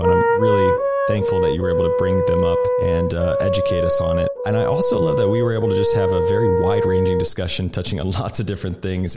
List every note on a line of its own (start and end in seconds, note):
0.01 0.38 A#4
0.38 0.77 B4
0.77 1.16 C#5
1.18 1.57 A#4
1.59 3.16 B4
3.16 4.34 C#5
4.36 5.54 B4
5.54 7.28 A#4